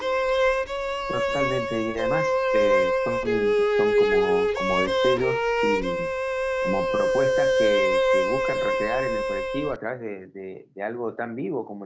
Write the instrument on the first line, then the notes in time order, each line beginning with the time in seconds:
violin
0.00 C5
0.66 C#5
1.97 C5
3.25 G#4
4.54 C#5
4.86 C5
5.20 A#4
5.81 C5